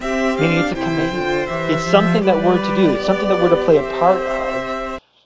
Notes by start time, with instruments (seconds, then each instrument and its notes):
0.00 viola C4, cello C4, violin G4 E5
0.36 viola D4, violin F5
0.73 cello C3, viola E4, violin C5 G5
1.10 cello D3, viola F4
1.46 cello E3, viola G4, violin E5
1.85 cello F3
2.21 cello G3, violin B4 D5
2.96 cello B3, violin D5
3.69 cello C4, violin C5 E5